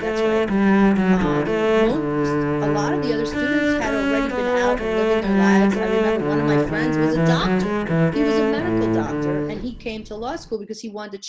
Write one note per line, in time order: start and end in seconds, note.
0.00 0.48 A3
0.48 0.96 G3
0.97 1.20 F#3
1.22 1.46 D3
1.46 1.90 A3
1.90 3.32 D3
3.33 3.81 D4
3.84 4.29 C#4
4.29 4.77 B3
4.78 5.23 A3
5.23 5.71 G3
5.74 6.20 A3
6.20 6.67 D3
6.68 7.15 D#3
7.15 7.39 E3
7.43 7.62 F#3
7.62 7.86 G#3
7.89 8.12 E3
8.12 8.58 A3
8.58 9.05 A2
9.07 9.54 D3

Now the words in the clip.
That's right. Um, most a lot of the other students had already been out and living their lives. I remember one of my friends was a doctor. He was a medical doctor and he came to law school because he wanted to